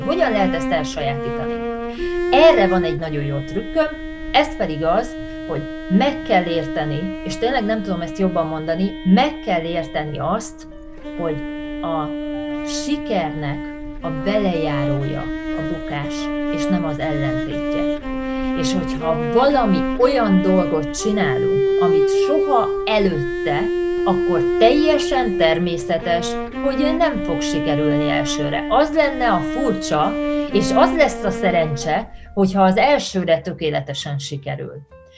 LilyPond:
\new Staff \with { instrumentName = "viola" } { \time 4/4 \tempo 4 = 60 c'4 ais4 f'4 dis'4~ | dis'1~ | dis'2. d'4~ | d'2 c'8 d'8 dis'4 |
d'4 dis'8 d'8 c'4 ais8 c'8 | d'4 g'2 f'4~ | f'2 ais8 c'8 d'4~ | d'4 dis'4 d'8 c'8 ais4 | }